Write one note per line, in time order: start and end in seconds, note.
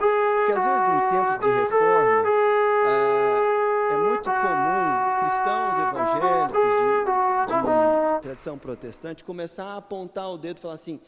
0.00 0.55 G#4
0.55 1.40 F#4
1.41 1.70 G#4
1.70 2.24 A4
2.24 4.22 G#4
4.26 5.95 F#4
5.95 6.21 E4
6.21 6.49 F#4
6.53 7.05 G#4
7.05 7.48 F#4
7.49 7.63 E4
7.65 8.22 D#4